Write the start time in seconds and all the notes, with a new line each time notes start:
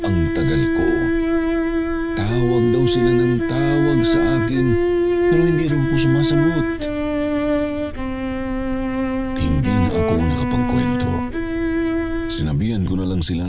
0.00 E4
2.28 F4
3.39 E4
4.52 F4
5.68 E4
6.78 D4
7.95 C4
9.63 B3
9.92 A3
10.18 B3
11.33 E4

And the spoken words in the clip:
ang tagal ko. Tawag daw sila ng tawag sa akin pero hindi rin ko sumasagot. Hindi na ako nakapagkwento. Sinabihan ko na lang sila